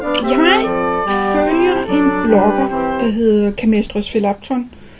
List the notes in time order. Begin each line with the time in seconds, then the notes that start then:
0.00 B3 D4 D5 F5
0.19 C4 G4 E5
0.63 F3 A4 D5
1.05 G3 B3 G4
1.45 C3 E4 C5
1.84 F#3 D4 A4 D5
2.27 G3 G4 B4
2.66 E3 C4 C5